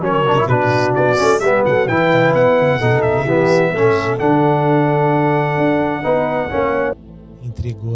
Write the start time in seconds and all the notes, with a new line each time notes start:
0.00 F#3 C#4 A#4 C#5
0.27 D4
0.38 E4
0.47 B2 D4 F#4 B4
0.94 B3 D5
1.16 A3 C#4
1.39 G3 B3 G4 E5
1.65 F#3 A4 F#5
1.87 E3 E4 B4 G5
2.33 B3 F#5
2.78 B2 D#4 A4
3.01 E5
3.24 E3 B3 G4
3.72 A3 C#4 A4
4.18 D3 D4 F#5
5.57 D4
6.02 B3 D#4 B4
6.50 A#3 C#4 C#5